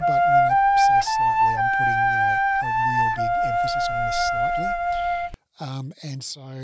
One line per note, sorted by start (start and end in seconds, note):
0.00 0.49 F5
0.49 1.03 G5
1.05 1.57 A5
1.57 2.62 G5
2.62 3.15 A5
3.16 5.30 F5